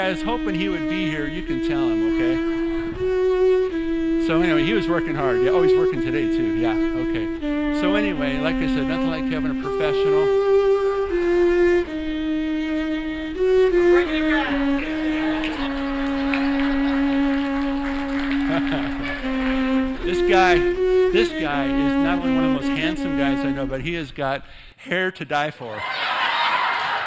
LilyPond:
\new Staff \with { instrumentName = "viola" } { \time 4/4 \tempo 4 = 81 dis'2 e'2 | fis'4 e'2 fis'4 | e'2 d'4 c'4~ | c'4 g'2 f'4 |
dis'2 fis'8 f'8 dis'8 cis'8 | dis'4 cis'2.~ | cis'2 c'4 f'4 | fis'8 f'16 dis'16 cis'4 c'8 cis'16 dis'16 cis'4 | }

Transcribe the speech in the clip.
I was hoping he would be here. You can tell him, okay? So anyway, he was working hard. Yeah, oh, he's working today too. Yeah, okay. So anyway, like I said, nothing like having a professional. I'm bringing it back. this guy, this guy is not only one of the most handsome guys I know, but he has got hair to die for.